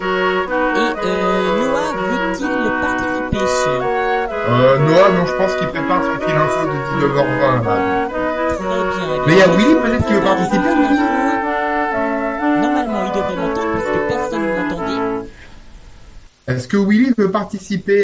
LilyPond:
<<
  \new Staff \with { instrumentName = "flute" } { \time 4/4 \tempo 4 = 126 cis''4 b'8 cis''8 dis''4 cis''4~ | cis''4 b'2 dis''4 | fis''4 e''2 dis''4 | cis''4 dis''4 cis''4 b'4 |
fis''4 dis''4 cis''4 dis''4~ | dis''4 e''8 fis''8 g''2 | fis''4 e''4 fis''4 e''8 d''8 | cis''4 b'2 a'4 | }
  \new Staff \with { instrumentName = "oboe" } { \time 4/4 ais'4 fis'4 b'2 | ais'4 fis'2 b'4 | cis''4 b'4 cis''4 b'4 | gis'8 ais'8 b'4 ais'4 gis'4 |
cis''4 b'4 ais'4 b'4~ | b'4 a'4 b'4 a'4~ | a'2. b'4~ | b'8 a'4. gis'4 e'4 | }
  \new Staff \with { instrumentName = "clarinet" } { \time 4/4 fis'4 dis'4 gis'2 | fis'8 e'8 dis'2 fis'4~ | fis'4 gis'4 fis'2 | e'4 fis'4. e'8 dis'4 |
cis'4 dis'8 e'8 fis'2~ | fis'4 e'4 d'4 e'4 | d'4 a4 d'4 b4 | cis'8 e'8 fis'8 b8 e'8 d'8 cis'4 | }
  \new Staff \with { instrumentName = "bassoon" } { \time 4/4 fis4 b8 ais8 gis8 fis8 e4 | fis4 b,2 b4 | ais4 gis4 ais4 b4 | cis'4 dis'8 e'8 fis'8 fis8 gis4 |
ais4 b4 fis4 b4~ | b4 c'4 b4 cis'4 | d'4 cis'4 d'4 gis4 | a4 d4 e4 a,4 | }
>>